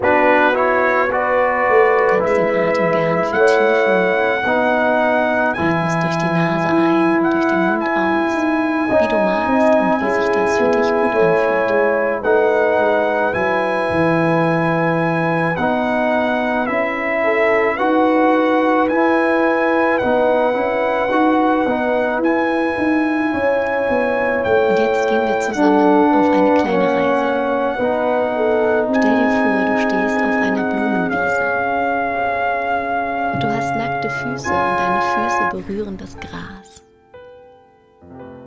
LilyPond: <<
  \new Staff \with { instrumentName = "trumpet" } { \time 4/4 \tempo 4 = 54 b'8 cis''8 d''4 e''4 fis''4~ | fis''4 gis''4. fis''8 gis''4~ | gis''2. fis''4 | gis''2 fis''4 e''4 |
fis''4 gis''4 fis''2 | gis''2 g''4 fis''4~ | fis''2 gis''4. fis''8 | f''2. gis''4 | }
  \new Staff \with { instrumentName = "horn" } { \time 4/4 fis'4 b'2 cis''4 | b'1 | dis''4 gis'4 cis''4 b'4~ | b'2.~ b'8 a'8 |
b'1~ | b'4 cis''2 a'8 b'8 | cis''4 b'8 a'8 gis'2~ | gis'1 | }
  \new Staff \with { instrumentName = "trombone" } { \time 4/4 d'8 e'8 fis'4 e'2 | dis'4 e'2. | dis'4 e'2 dis'4 | e'2 dis'4 e'4 |
fis'4 e'4 dis'8 e'8 fis'8 dis'8 | e'2. d'4 | cis'4 dis'2. | cis'2. f'4 | }
  \new Staff \with { instrumentName = "tuba" } { \time 4/4 b4. a8 gis4 a4 | b4 e4 e'4. dis'8 | cis'8 c'8 cis'8 b8 a8 gis8 a8 gis8 | fis8 e4. b4 cis'4 |
dis'4 e'4 b8 cis'8 dis'8 b8 | e'8 dis'8 cis'8 b8 a4 d'4 | ais4 b4 c'2 | cis'2 cis4 cis'4 | }
>>